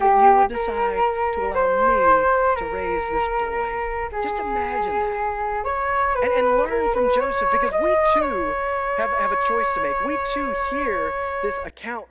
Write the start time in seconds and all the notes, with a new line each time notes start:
0.00 G4
0.53 A#4
1.54 C5
2.55 A#4
4.12 G#4
5.64 C#5
6.15 B4
6.69 A#4
6.93 B4
7.19 C#5
7.71 D#5
8.21 C#5